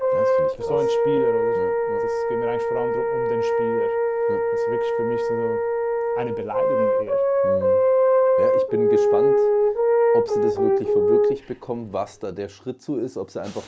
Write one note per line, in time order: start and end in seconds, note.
0.00 0.54 C5
0.59 6.51 A#4
6.51 7.05 C5
7.07 7.60 C#5
7.60 8.68 C5
8.69 9.75 G#4
9.75 10.27 A#4
10.27 10.54 G#4
10.55 10.82 G4
10.84 11.38 G#4